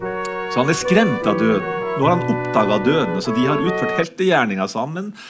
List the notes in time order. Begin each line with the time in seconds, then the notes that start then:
0.00 F#3 F#4 A#4 C#5
0.81 B3 B4 D5
1.21 E3 G4 C#5
1.59 F#3 F#4 A#4
1.82 E4
2.01 B2 D4 F#4 B4
2.84 B3
3.02 G#4
3.24 A3 E4 A4 C#5
3.41 G3
3.63 F#3 F#4 D#5